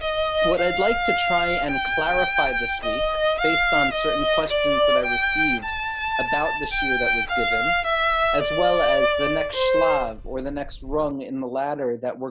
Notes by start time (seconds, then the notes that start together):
0.00 D#5
0.56 F5
1.67 G5
2.82 D#5
3.38 F5
3.90 D#5
4.49 D5
5.03 G5
5.62 A5
6.70 G5
7.28 F5
7.84 E5
8.40 D5
9.53 C5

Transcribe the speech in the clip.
what I'd like to try and clarify this week based on certain questions that I received about the shir that was given, as well as the next shlav or the next rung in the ladder that we're